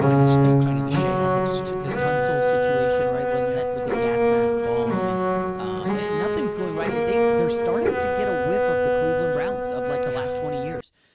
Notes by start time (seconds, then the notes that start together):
0.00 C#3
0.94 F#3
1.93 B3
3.93 A#3
4.90 F#3
5.88 G#3
6.88 A#3
7.87 B3